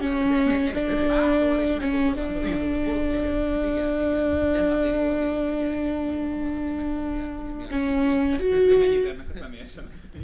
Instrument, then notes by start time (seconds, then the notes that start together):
viola
0.00 C#4
0.74 D4
1.81 C#4
2.15 D4
7.70 C#4
8.39 F#4